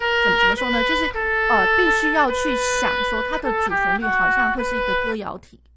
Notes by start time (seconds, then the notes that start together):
0.00 A#4
0.56 B4
1.14 A4
2.28 B4
3.43 A4
3.69 G4
4.01 F#4
4.57 B4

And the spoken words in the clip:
怎么怎么说呢？就是呃，必须要去想说它的主旋律好像会是一个歌谣体。